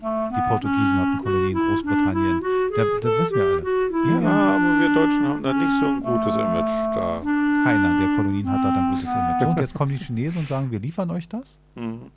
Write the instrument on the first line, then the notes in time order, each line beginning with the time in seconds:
clarinet
0.00 A3
0.30 B3
0.61 C#4
1.22 F#4
1.51 E4
1.83 D4
2.11 E4
2.40 F#4
2.70 G#4
3.02 A4
3.30 G4
3.62 F#4
3.89 E4
4.21 D4
5.42 C#4
6.01 A3
7.22 D4
8.41 C4
9.01 B3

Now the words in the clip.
Die Portugiesen hatten Kolonien, Großbritannien, da, da wissen wir alle. Wie ja, wir, aber wir Deutschen haben da nicht so ein gutes Image da. Keiner der Kolonien hat da ein gutes Image. So, und jetzt kommen die Chinesen und sagen, wir liefern euch das mhm.